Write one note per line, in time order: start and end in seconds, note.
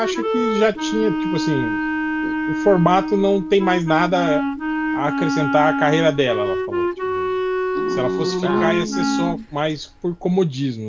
0.00 0.12 F#4
0.13 0.21 E4
0.21 0.69 A4
0.75 3.56 D#4
3.56 3.80 E4
3.83 4.07 D#4
4.09 4.56 C#4
4.56 5.02 D#4
5.02 6.22 C#4
6.24 6.68 F#4
6.68 6.92 F4
6.96 8.40 F#4
8.42 8.86 F4
8.86 9.34 C#4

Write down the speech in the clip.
acha que já tinha, tipo assim, o, o formato não tem mais nada a acrescentar à carreira dela, ela falou. Tipo, se ela fosse ficar, ia ser só mais por comodismo,